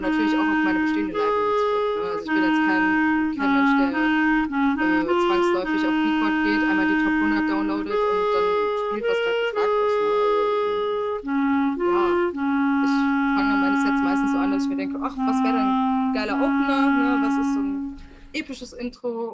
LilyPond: \new Staff \with { instrumentName = "clarinet" } { \time 4/4 \tempo 4 = 107 dis'2 gis'2 | dis'2 cis'4 dis'4 | cis'8 dis'8 f'4 dis'2~ | dis'2 gis'2 |
ais'4 gis'2. | cis'4 f'4 cis'2~ | cis'2. c'4~ | c'4 cis'2. | }